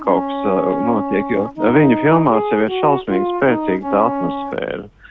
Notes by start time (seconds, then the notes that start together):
0.00 C#4
1.52 D#4
2.28 G#4
2.64 F#4
3.04 F4
3.43 D#4
3.78 C#4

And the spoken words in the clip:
kaut kas uh, notiek, jo viņa filmās jau ir šausmīgi spēcīga tā atmosfēra.